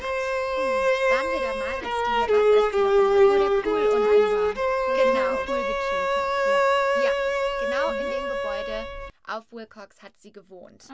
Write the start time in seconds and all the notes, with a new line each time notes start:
0.00 C5
1.83 A#4
2.28 G#4
2.72 G4
3.64 G#4
4.55 C5
5.46 C#5